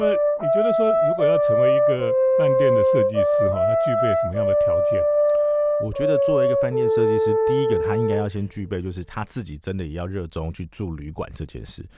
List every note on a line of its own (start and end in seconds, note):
0.00 0.39 D5
0.40 1.19 E5
1.19 1.98 D5
1.98 3.14 C5
3.14 3.52 D5
3.52 4.31 E5
4.33 5.91 D5
5.92 6.71 C#5
6.71 8.29 A4